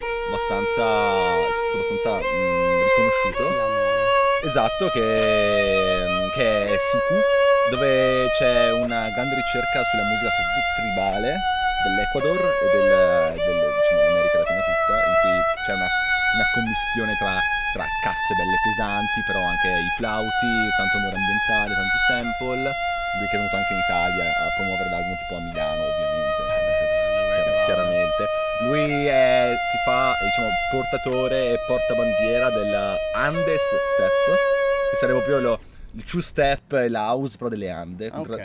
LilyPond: \new Staff \with { instrumentName = "violin" } { \time 4/4 \tempo 4 = 54 ais'2 c''4 cis''4 | dis''2 cis''4 dis''4 | f''2 fis''4 cis''4 | d''4 e''4 fis''4 gis''4 |
a''4 gis''4 fis''4 gis''8 fis''8 | f''2. dis''4~ | dis''2 f''2 | dis''2 cis''2 | }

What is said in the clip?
abbastanza, è stato abbastanza mh, riconosciuto. L'amore. Esatto, che, che è Siku, dove c'è una grande ricerca sulla musica, soprattutto tribale, dell'Ecuador e del, del, diciamo, l'America Latina tutta, in cui c'è una, una commistione tra, tra casse belle pesanti, però anche i flauti, tanto rumore ambientale, tanti sample. Lui che è venuto anche in Italia a promuovere l'album tipo a Milano, ovviamente. cioè, beh, nel senso, che vada? chiaramente. Lui è- si fa, diciamo, portatore e portabandiera della Andes Step, che sarebbe proprio lo- il true step e la house però delle Ande, contra- Ok.